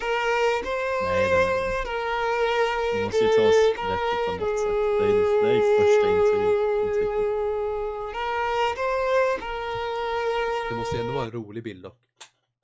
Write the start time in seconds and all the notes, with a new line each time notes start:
0.00 A#4
0.64 C5
1.84 A#4
3.11 A4
3.76 A#4
4.38 G#4
8.13 A#4
8.76 C5
9.40 A#4